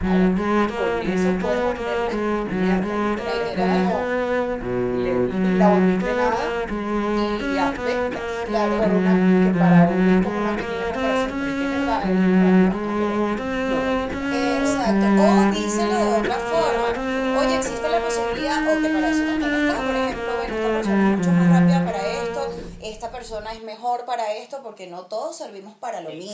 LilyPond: \new Staff \with { instrumentName = "cello" } { \time 4/4 \tempo 4 = 85 fis8 gis8 ais8 fis8 b8 ais8 gis8 fis8 | gis8 ais8 fis8 b4 b,4 fis8~ | fis8 b8 ais8 gis4 cis'8 b8 ais8 | gis8 fis4 f8 fis8 gis8 ais8 c'8 |
cis'4 fis4 gis4 c'4 | cis'4 g4 gis4 ais4 | c'4 ais4 dis'4. d'8 | c'8 ais8 a8 g8 f4 ais4 | }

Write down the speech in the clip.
Claro. Y con eso puedes volverla mierda, literal. Literal. Es como le- la volviste nada y afectas. Claro. Por una que para uno es como una pequeña comparación, pero es que es verdad, él es más rápido, ajá, pero no lo digas. ¿no? Exacto. O díselo de otra forma. otra forma, Oye, existe como- la posibilidad, o que para eso también está, por ejemplo, bueno, esta persona es mucho más rápida para esto, esta persona es mejor para esto, porque no todos servimos para lo mismo.